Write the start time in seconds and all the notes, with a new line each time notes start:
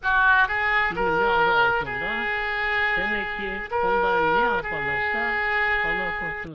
0.03 F#4
0.48 G#4
0.95 A#4
1.85 G#4
3.70 A#4
4.62 G#4